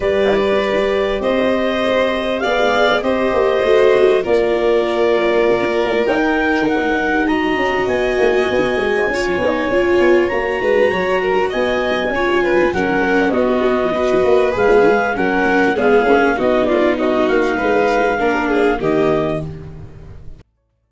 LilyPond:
<<
  \new Staff \with { instrumentName = "clarinet" } { \time 4/4 \tempo 4 = 99 d''2 dis''2 | f''4 dis''2 d''4~ | d''2 g''4 fis''4 | ais''4 gis''2.~ |
gis''4 ais''2 gis''4~ | gis''4 fis''4 dis''2 | f''4 fis''4 f''4 dis''8 d''8 | dis''8 f''2~ f''8 dis''4 | }
  \new Staff \with { instrumentName = "violin" } { \time 4/4 b'2 c''2 | d''4 c''2 ais'4~ | ais'1 | dis''2. cis''4~ |
cis''4. b'8 cis''8 ais'8 dis''4 | cis''8 b'8 ais'4 fis'4 b'4~ | b'4 ais'4 gis'4 fis'8 f'8 | fis'4 b'4 ais'8 gis'8 g'4 | }
  \new Staff \with { instrumentName = "viola" } { \time 4/4 g'1 | gis'4 g'4 fis'4 f'4~ | f'2 dis'2 | fis'2. f'8 dis'8 |
f'4 fis'2. | f'4 cis'4 b4 fis'4 | gis'4 cis'4 b8 cis'8 dis'4~ | dis'2 d'4 ais4 | }
  \new Staff \with { instrumentName = "tuba" } { \time 4/4 g2 c'2 | b4 c'8 ais8 a4 ais4~ | ais2 dis'2~ | dis'8 cis'8 b8 ais8 b8 gis8 cis'8 b8 |
cis'8 b8 ais8 gis8 fis4 b4 | cis'4 fis4 b4. ais8 | gis4 fis4 gis8 ais8 b4~ | b8 ais8 gis4 ais4 dis4 | }
>>